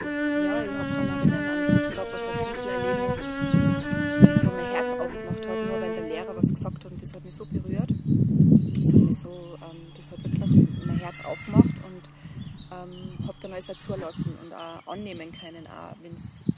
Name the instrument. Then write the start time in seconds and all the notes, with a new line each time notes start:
cello
0.02 D4
0.65 C#4
1.28 D4
1.94 A#3
2.55 B3
3.19 C#4
3.83 D4
4.44 B3
5.12 A3
6.39 D3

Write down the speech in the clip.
ja, ich kann erinnern, am dritten Tag war so ein Schlüsselerlebnis, das so mein Herz aufgemacht hat, nur weil der Lehrer was gesagt hat und das hat mich so berührt. Das hat mich so, ähm, das hat wirklich mein Herz aufgemacht und ähm, habe dann alles auch zulassen und auch annehmen können, auch wenn es